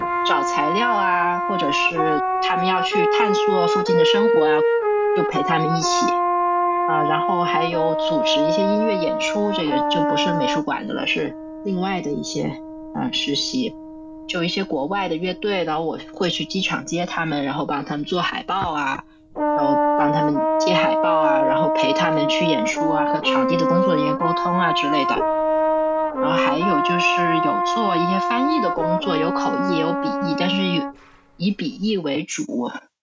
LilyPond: \new Staff \with { instrumentName = "trombone" } { \time 4/4 \tempo 4 = 62 f'2 fis'4 gis'4 | ais'4 gis'8 fis'8 f'2 | dis'2 d'4 dis'4~ | dis'1~ |
dis'1 | d'4 dis'2~ dis'8 d'8 | c'4 f'4 dis'4 c'8 f'8~ | f'4.~ f'16 dis'16 cis'2 | }